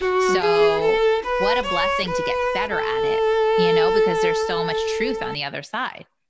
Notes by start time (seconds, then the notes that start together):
0.01 F#4
0.40 G#4
0.81 A4
1.23 B4
1.63 C#5
2.07 B4
2.68 A4